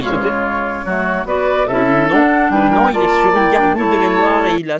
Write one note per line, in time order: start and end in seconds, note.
0.00 0.85 C#3
0.00 0.84 G#3
0.00 0.85 F4
0.00 1.25 C#5
0.85 1.24 F#3
0.85 1.26 A3
0.85 1.27 F#4
1.24 1.66 B3
1.24 1.68 F#4
1.24 1.67 B4
1.24 1.67 D5
1.67 2.11 C#4
1.67 2.10 E4
1.67 2.51 A4
1.67 2.09 E5
2.10 2.91 D4
2.10 2.49 D4
2.10 2.51 F#5
2.49 2.91 G3
2.49 2.70 B4
2.49 2.93 G5
2.70 2.91 A#4
2.91 3.77 A#3
2.91 3.33 F4
2.91 3.76 D5
2.91 3.35 A5
3.33 3.53 E4
3.33 3.74 G5
3.55 3.76 D4
3.74 4.58 A3
3.74 4.58 E4
3.74 4.58 C#5
3.74 4.58 A5